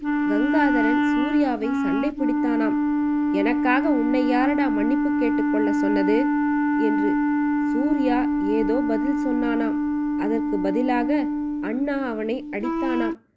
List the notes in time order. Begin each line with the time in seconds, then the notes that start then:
0.00 D4
1.58 C#4
2.14 D4
12.60 E4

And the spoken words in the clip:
கங்காதரன் சூர்யாவை சண்டை பிடித்தானாம். எனக்காக உன்னை யாரடா மன்னிப்பு கேட்டுக்கொள்ள சொன்னது? என்று சூர்யா ஏதோ பதில் சொன்னானாம். அதற்கு பதிலாக அண்ணா அவனை அடித்தானாம்.